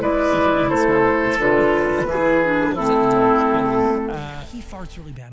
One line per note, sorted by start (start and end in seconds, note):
0.00 0.69 G#3
0.00 1.38 E4
0.00 0.69 B4
0.00 0.69 D5
0.69 1.38 A3
0.69 2.06 A4
0.69 1.38 C5
1.38 2.04 D3
1.38 2.08 F4
1.38 2.76 B4
2.04 2.73 E3
2.04 2.42 E4
2.04 2.74 G#4
2.44 2.76 D4
2.74 4.17 A3
2.74 4.14 C4
2.74 4.12 E4
2.74 4.14 A4